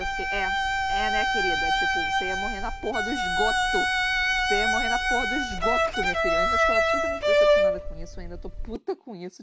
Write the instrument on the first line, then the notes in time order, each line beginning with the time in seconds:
violin
0.00 G5
2.92 F#5
5.61 E5
5.93 F#5
6.04 G5
6.13 E5
7.22 D5